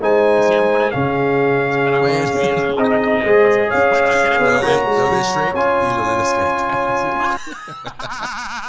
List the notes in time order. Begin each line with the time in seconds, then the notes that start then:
0.00 G#3 D#4 C5 G#5
0.90 C#3 C#4 G#4 F5
2.33 C#4
2.77 C4 D#4 D#5
3.22 G#3 G#4 C5
3.67 C#5 F5
3.73 C#4
4.38 B3
4.61 A#3 F#4 A#5
4.85 G#3
5.09 F#3
5.54 C#4 F4 G#5